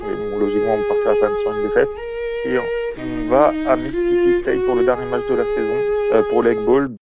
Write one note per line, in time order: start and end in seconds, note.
0.00 1.97 G#4
1.97 2.95 A#4
2.97 3.93 D#4
3.93 4.42 F4
4.45 4.92 F#4
4.92 6.87 G#4